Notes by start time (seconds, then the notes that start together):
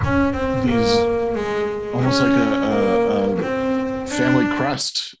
0.03 C#4
0.33 C4
0.68 A#3
1.35 G#3
2.04 C#4
2.70 A#3
3.42 C4
4.10 D4